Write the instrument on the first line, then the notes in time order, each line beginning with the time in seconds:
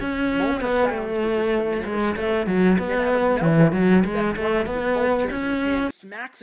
cello
0.00 C#4
0.61 B3
0.89 A3
1.84 G#3
2.16 A3
2.46 F#3
2.78 B3
3.40 E3
3.72 F#3
4.04 G#3
4.36 A3
4.66 B3
5.30 C#4